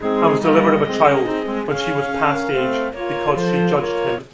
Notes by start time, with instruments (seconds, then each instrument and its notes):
0.00 cello G#3, saxophone C4, horn D#4, clarinet G#4
0.40 cello G3, saxophone A#3, clarinet D#5
0.84 cello G#3, saxophone C4, horn G#4
1.03 cello A#3, saxophone C#4
1.24 cello C4, saxophone D#4
1.44 cello G#3, saxophone C4
1.66 cello C#4, saxophone C#4, clarinet F5
2.31 horn A#4
2.52 cello A3, saxophone C4, horn C5
2.93 cello A#3, saxophone F4, horn A#4, clarinet C#5
3.35 cello F3, horn A4, clarinet C5
3.76 cello A#3, horn A#4, clarinet C#5